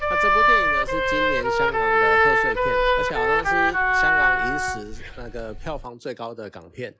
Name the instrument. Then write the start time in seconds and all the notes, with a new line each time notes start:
oboe
0.00 D5
0.87 C5
1.43 A#4
1.72 A4
2.55 B4
3.14 A4
3.44 G4
3.72 F#4